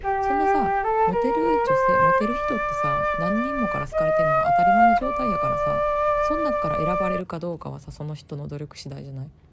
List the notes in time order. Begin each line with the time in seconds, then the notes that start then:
0.03 G4
0.83 A4
1.12 A#4
1.66 C5
2.19 D5
3.92 D#5
4.44 F5
5.00 D5